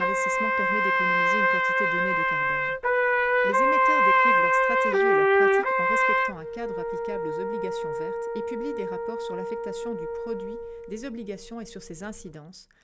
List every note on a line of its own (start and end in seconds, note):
0.00 2.80 C5
2.83 3.52 B4
3.52 4.93 C5
4.93 5.63 G4
5.64 6.32 C5
6.32 12.32 A#4